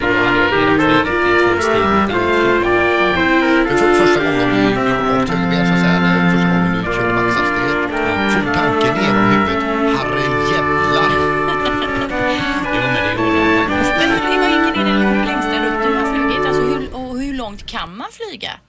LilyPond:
<<
  \new Staff \with { instrumentName = "oboe" } { \time 4/4 \tempo 4 = 114 ais'4. c''8 d''4 e''4 | f''4 g''2 f''4~ | f''4 e''4 f''2~ | f''4 d''2 g''4 |
f''8 e''2~ e''8 d''4~ | d''2. fis''4 | gis''4 a''4 g''4 fis''4 | e''8 fis''16 g''16 fis''4 e''8 d''4. | }
  \new Staff \with { instrumentName = "trumpet" } { \time 4/4 f'4 g'8 a'8 ais'2 | c''4 d''4 c''8 ais'8 a'4 | g'2 a'2~ | a'4 f'2 ais'4 |
a'4 ais'4 a'2~ | a'2. d''8 cis''8 | b'4 cis''4 d''8. a'4~ a'16 | b'4 a'2. | }
  \new Staff \with { instrumentName = "viola" } { \time 4/4 d'4 dis'4 f'4 g'4 | f'2 e'4 f'4 | d'4 c'2.~ | c'4 ais4 d'2~ |
d'2 cis'4 fis'4~ | fis'2. d'4~ | d'4 e'4 d'8 e'8 fis'8 e'8 | d'2 cis'4 fis'4 | }
  \new Staff \with { instrumentName = "cello" } { \time 4/4 ais4 dis4 ais4 a8 g8 | a4 ais4 c'4 d'4 | ais8 g8 c'8 c8 f2~ | f4 ais,4 ais4 a8 g8 |
a4 g4 a4 d4~ | d2 d'8 cis'8 b8 cis'8 | d'4 a4 b8 cis'8 d'4 | g4 a2 d4 | }
>>